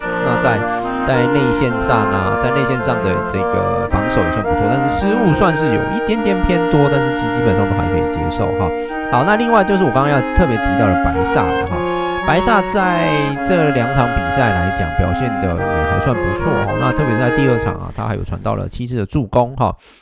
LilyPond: <<
  \new Staff \with { instrumentName = "flute" } { \time 4/4 \tempo 4 = 108 ais'4 f'4 ais'4 c''4 | d''4 c''4 d''4 dis''4 | f''4 g''2 f''4~ | f''1 |
g''2 gis''4 f''4 | fis''4 gis''4 ais''4 gis''4 | f''1 | dis''4 cis''4 c''4 ais'4 | }
  \new Staff \with { instrumentName = "oboe" } { \time 4/4 d'4. dis'8 f'2~ | f'2. g'4 | ais'1~ | ais'1~ |
ais'2 gis'2 | ais'8 c''8 cis''2 c''4 | gis'1 | g'4 gis'8 ais'8 c''8 gis'4. | }
  \new Staff \with { instrumentName = "clarinet" } { \time 4/4 f4 ais8 c'8 d'4 c'4 | ais4 f4 ais4 dis'4 | d'4 dis'2 d'4~ | d'1 |
dis'2. cis'4~ | cis'4 f'4 fis'4 dis'4 | cis'2. c'4 | ais4 f'4 dis'2 | }
  \new Staff \with { instrumentName = "bassoon" } { \time 4/4 ais,2 ais4 a4 | ais4 a4 ais4 c'4 | ais8 gis8 g8 f8 dis4 ais4~ | ais1 |
dis'2 c'4 cis'4 | ais4 f4 fis4 gis4 | cis1 | dis4 f8 g8 gis4 dis4 | }
>>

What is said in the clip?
那在在内线上啊，在内线上的这个防守也算不错，但是失误算是有一点点偏多，但是基基本上都还可以接受哈。好，那另外就是我刚刚要特别提到的白萨了哈，白萨在这两场比赛来讲表现的也还算不错哦。那特别是在第二场啊，他还有传到了七次的助攻哈。